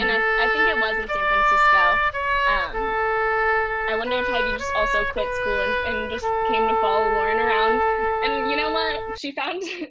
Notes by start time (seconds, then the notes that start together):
0.00 A4
1.08 D5
2.12 C#5
2.73 A4
4.05 B4
4.59 C#5
5.15 B4
6.22 A4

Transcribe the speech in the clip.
and I I think it was in San Francisco. Um, I wonder if Heidi just also quit school and, and just came to follow Lauren around. And you know what? She found